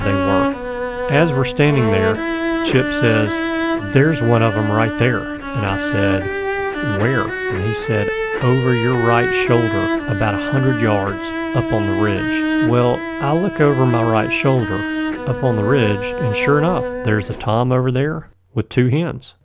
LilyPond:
\new Staff \with { instrumentName = "cello" } { \time 4/4 \tempo 4 = 111 cis'4 b2 a4 | e'4 d'4 e'4 d'4~ | d'2 cis'8 d'4 g'8~ | g'8 d'8 e'8 fis'8 gis'8 a'4 ais'8~ |
ais'8 fis'4 e'4 d'4.~ | d'8 e'2 dis'4 e'8~ | e'2. dis'4 | b1 | }